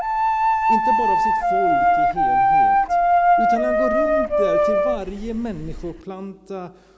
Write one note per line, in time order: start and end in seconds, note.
0.00 1.41 A5
1.41 2.12 F5
2.15 2.86 G5
2.87 3.56 F5
3.56 4.27 D#5
4.29 5.00 D5